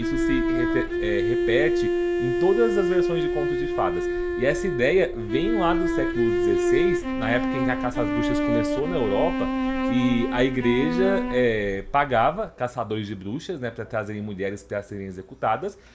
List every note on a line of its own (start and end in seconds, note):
0.00 0.88 E4
0.89 5.29 F4
5.29 6.14 E4
6.14 7.02 F4
7.02 7.90 C4
7.95 8.82 D4
8.82 10.58 C4
10.60 11.48 B3